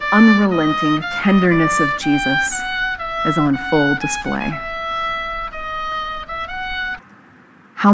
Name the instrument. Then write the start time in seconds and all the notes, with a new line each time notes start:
oboe
0.00 D5
0.50 D#5
1.00 F5
1.22 D#5
1.50 D5
2.01 G5
2.50 F#5
2.98 E5
3.52 F#5
4.00 G#5
4.24 F#5
4.40 G#5
4.51 E5
5.51 D#5
6.27 E5
6.47 F#5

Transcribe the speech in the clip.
unrelenting tenderness of Jesus is on full display. How